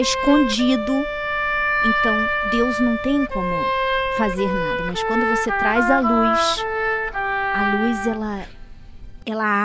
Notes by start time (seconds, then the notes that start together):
0.00 C5
0.58 D5
3.30 C5
4.36 B4
4.94 A4
5.48 G4
5.74 F4
6.02 E4
6.56 A4
7.13 G4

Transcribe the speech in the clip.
escondido, então Deus não tem como fazer nada, mas quando você traz a luz, a luz ela ela